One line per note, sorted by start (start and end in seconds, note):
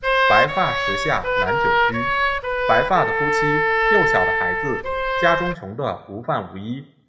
0.02 0.47 C5
0.47 1.20 C#5
1.23 1.46 B4
1.46 1.92 A#4
1.92 2.41 C#5
2.42 2.91 B4
2.93 4.84 A4
4.84 5.55 C5